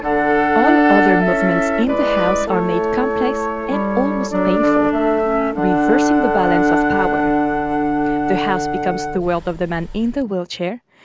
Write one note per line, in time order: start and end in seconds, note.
0.00 0.61 D3
0.00 1.25 D4
0.00 1.86 A4
0.00 1.20 F#5
0.62 1.23 D4
1.20 1.86 C#4
1.20 4.30 E4
1.20 1.81 E5
1.86 2.46 G#3
1.86 2.47 B4
1.86 2.47 D5
2.46 3.68 A3
2.46 9.21 A4
2.46 4.30 C#5
3.69 4.30 G3
4.30 4.60 F#3
4.30 5.22 D4
4.30 4.91 D5
4.60 4.90 D3
4.92 5.53 A3
4.92 5.53 E5
5.23 5.53 C#4
5.53 9.21 D3
5.53 9.20 D4
5.53 9.22 F#5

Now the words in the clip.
All other movements in the house are made complex and almost painful, reversing the balance of power. The house becomes the world of the man in the wheelchair,